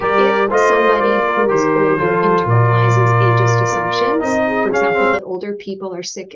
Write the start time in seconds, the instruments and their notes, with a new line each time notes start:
0.00 tuba G3, trombone G4, horn A#4, trumpet D5
0.48 tuba A3, trombone F4, horn C5, trumpet D#5
0.99 tuba A#3, trumpet D5
1.24 horn A#4
1.48 tuba D#3, trombone G4, trumpet C5
1.98 tuba F3, trombone F4, horn A4
2.45 tuba A#2, horn A#4, trumpet D5
3.70 tuba A#3
4.19 tuba C4, trombone D#4, trumpet D#5
4.47 horn G#4
4.71 tuba C#4, trombone C#4, trumpet F5
4.93 trombone C4